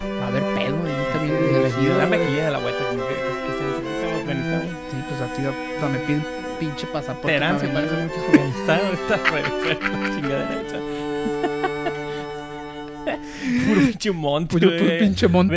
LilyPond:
<<
  \new Staff \with { instrumentName = "violin" } { \time 4/4 \tempo 4 = 141 d''2 e''4 c''4 | e''4 fis''4 g''4 e''4~ | e''4 fis''8 g''16 a''16 g''4 fis''4~ | fis''1~ |
fis''2 g''4 a''4 | ais''4 a''2 g''4 | e''4 fis''2.~ | fis''1 | }
  \new Staff \with { instrumentName = "violin" } { \time 4/4 b'2 c''4 g'4 | c''2 d''4 c''4 | g'4 c''4 b'2~ | b'1~ |
b'4 dis''4 d''4 c''4 | b'4 e''4 d''4 b'4 | a'1~ | a'1 | }
  \new Staff \with { instrumentName = "viola" } { \time 4/4 g'2. e'4 | g'4 a'4 g'4. fis'8 | e'2. dis'4~ | dis'1~ |
dis'4 d'4. e'8 fis'4 | g'2 fis'4 d'4 | cis'4 d'2.~ | d'1 | }
  \new Staff \with { instrumentName = "cello" } { \time 4/4 g2 c'4 c4 | c'4 b8 a8 b4 c'4~ | c'8 b8 a4 e4 b4~ | b1~ |
b2. a4 | g4 c'4 d'4 g4 | a4 d2.~ | d1 | }
>>